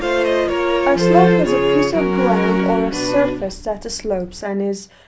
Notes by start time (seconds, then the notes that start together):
0.00 A3 F4 C5 F5
0.24 D#5
0.48 A#3 A#4 C#5
0.94 F3 A4 C5
1.43 C#3 G#4 C#5
1.92 F#3 C#4 F#4 A#4
2.91 B2 D4 B4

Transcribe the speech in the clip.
A slope is a piece of ground or a surface that slopes and is